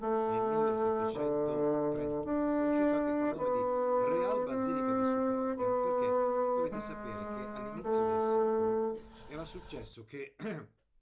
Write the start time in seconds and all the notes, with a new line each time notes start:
0.00 A3
1.14 D3
2.24 D4
3.37 B3
4.47 C4
5.56 B3
6.71 G#3
7.82 A3